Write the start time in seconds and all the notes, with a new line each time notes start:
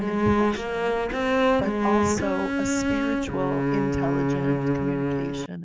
0.00 G#3
0.55 A#3
1.12 C4
1.63 G#3
2.20 C#4
3.27 C#3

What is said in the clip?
impression, but also a spiritual, intelligent communication